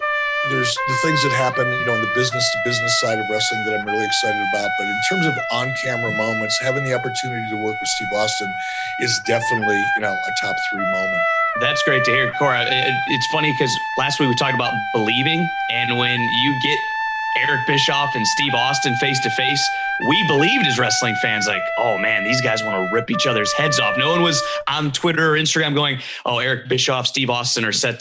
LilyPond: \new Staff \with { instrumentName = "trumpet" } { \time 4/4 \tempo 4 = 78 d''4 c''4 d''4 e''4 | fis''4 g''4 fis''4 e''4~ | e''4 fis''2. | g''16 a''16 g''8 fis''4 e''4 d''4 |
fis''8 g''8 a''2 g''4~ | g''4 a''2. | g''2 a''8 g''8 fis''4 | e''2 d''2 | }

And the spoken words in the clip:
there's the things that happen, you know, in the business to business side of wrestling that I'm really excited about. But in terms of on camera moments, having the opportunity to work with Steve Austin is definitely, you know, a top three moment. That's great to hear, Cora. It's funny because last week we talked about believing, and when you get Eric Bischoff and Steve Austin face to face, we believed as wrestling fans, like, oh man, these guys want to rip each other's heads off. No one was on Twitter or Instagram going, oh, Eric Bischoff, Steve Austin are set